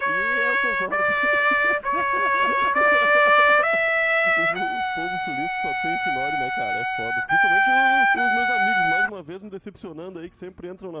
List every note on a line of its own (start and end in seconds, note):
0.00 0.89 C#5
0.90 1.81 D5
1.83 2.74 C#5
2.74 3.62 D5
3.62 4.53 E5
4.55 7.28 F#5
7.28 8.16 G5
8.16 9.07 F#5